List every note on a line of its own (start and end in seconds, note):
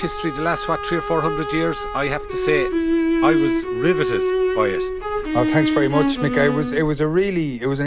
0.00 2.29 G#4
2.29 2.71 F#4
2.71 3.63 E4
3.63 5.00 F#4
5.01 5.24 G#4
5.24 5.90 D#4
5.90 6.13 C#4
6.15 6.83 B3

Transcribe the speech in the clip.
history the last, what, three or four hundred years. I have to say, I was riveted by it. Oh, thanks very much, Mick. It was it was a really it was an